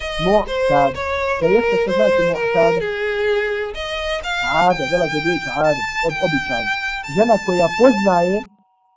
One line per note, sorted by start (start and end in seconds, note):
0.00 0.44 D#5
0.47 0.94 C5
0.94 1.41 C#5
1.41 1.87 A#4
1.87 2.33 C5
2.33 2.80 A#4
2.80 3.74 G#4
3.74 4.21 D#5
4.23 4.69 F5
4.69 5.63 G5
5.64 6.09 A5
6.09 7.03 G5
7.03 8.43 A5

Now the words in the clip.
Mu'tada. To jeste što znači mu'tada? Ada, dolaže od riječi ada, od običaja. Žena koja poznaje